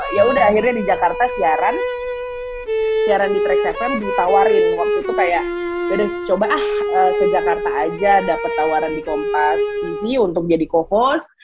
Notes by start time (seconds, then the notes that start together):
0.00 C#5
0.56 B4
2.65 A4
3.21 G#4
3.74 C#5
4.02 B4
4.26 A4
4.78 G#4
5.04 F#4
5.35 F4
6.40 G#4
7.97 A#4
9.06 G#4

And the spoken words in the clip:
Ya udah akhirnya di Jakarta siaran, siaran di Trax FM ditawarin. Waktu itu kayak yaudah coba ah eh, ke Jakarta aja dapat tawaran di Kompas TV untuk jadi co-host.